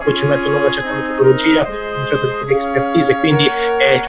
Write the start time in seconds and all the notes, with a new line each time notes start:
0.00 C#4 F4 G#4 C#5
0.79 C4 D#4 D#5
1.22 A#4
1.64 G#3 G#4 C5
2.46 C#4 C#5 F5
3.28 A#3 A#4 F#5